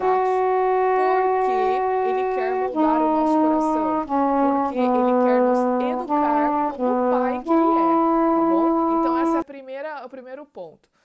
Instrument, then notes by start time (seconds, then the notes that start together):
saxophone
0.00 F#4
2.71 D#4
4.04 C#4
4.72 B3
6.05 D4
6.75 B3
7.42 E4